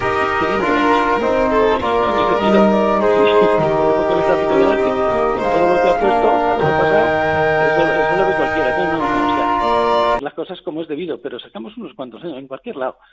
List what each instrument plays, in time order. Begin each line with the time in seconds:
0.00 double bass D#4, trombone G4, violin A#4, flute D#5
0.59 double bass D4, trombone F4, flute A#4
1.20 double bass C4, trombone D#4, flute C5
1.49 violin A4
1.80 double bass A#3, trombone F4, violin A#4, flute D5
2.09 double bass G#3
2.39 double bass G3, trombone D#4, flute D#5
2.71 flute D5
2.99 double bass G#3, violin G#4, flute C5
3.58 double bass D#3, violin G4, flute A#4
4.21 double bass D#4
4.49 double bass C#4
4.77 double bass C4, flute D#5
5.10 double bass A#3
5.38 double bass G#3, violin C5, flute F5
5.99 double bass A#3, trombone D4, violin A#4
6.58 double bass D#3, trombone D#4, flute G5
8.37 double bass D#4
8.99 double bass D4, trombone F4, flute A#5
9.59 double bass A#3, violin D5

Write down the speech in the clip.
qué dinero vamos sacando, porque si no tiene sentido. Si, nos ponemos con el gráfico delante, con todo lo que ha puesto a todo lo pasado, eso, eso lo ve cualquiera. No, no, no, o sea, hacer las cosas como es debido, pero sacamos unos cuantos años en cualquier lado.